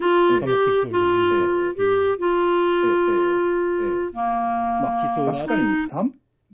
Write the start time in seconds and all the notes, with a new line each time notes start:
0.00 F4
0.43 G4
0.90 F4
1.75 G4
2.18 F4
4.13 A#3
5.44 D#4